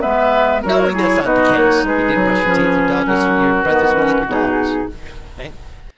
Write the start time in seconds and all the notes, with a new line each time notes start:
0.00 G#3 B3 B4 E5
0.62 F#3 F#4 A#4 C#5
0.93 E4 G#4
1.23 B3 D#4 F#4 D#5
1.55 A#3 C#5
1.83 G#3 G#4 B4
2.14 F#3
2.45 F3 C#4
3.05 F#3 F#4 A#4
3.63 D#3 B3 B4
3.94 C#4
4.25 B2 D#4 G#4